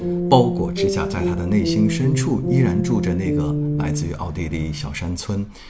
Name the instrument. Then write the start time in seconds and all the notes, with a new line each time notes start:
tuba
0.00 F3
0.76 G3
1.19 F3
1.60 E3
2.02 C3
2.42 F3
3.22 D3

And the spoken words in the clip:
包裹之下，在他的内心深处，依然住着那个来自于奥地利小山村、